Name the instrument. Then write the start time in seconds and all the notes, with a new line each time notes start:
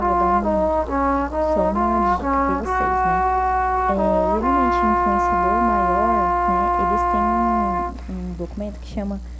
trombone
0.00 F4
0.43 D#4
0.88 C#4
1.31 D#4
1.74 F4
2.19 C#4
2.64 F#4
3.96 D#4
4.42 F4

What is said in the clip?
Vou dar um só uma dica para vocês, né? É, geralmente influenciador maior, né? Eles têm um, um documento que chama